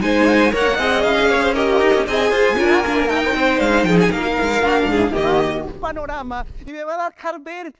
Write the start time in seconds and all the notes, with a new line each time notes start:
0.00 G#3 D#4 C5 G#5
0.51 A#3 A#4 C#5 F#5
0.78 C4 G#4 D#5
1.02 C#4 F5
1.29 C#5
1.42 C5
1.53 G4 A#4 D#5
1.80 D#4
1.94 C#4
2.06 C4 G#4 D#5 G#5
2.30 F4 C5
2.57 D4 F4 A#4
2.86 A#3 D4
3.08 D#4 G5
3.34 C4 C5
3.59 G#3 F5
3.83 F3 G#4 G5
4.00 G#5
4.11 A#3 A#4 F5
4.41 G#3
4.62 A#3 D4
4.85 G#2 G#4
5.12 D#3 A#3 G4 D#5